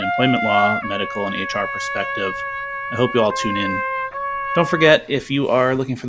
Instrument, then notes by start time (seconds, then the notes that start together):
trumpet
0.00 F5
0.82 C#5
3.29 C5
4.12 C#5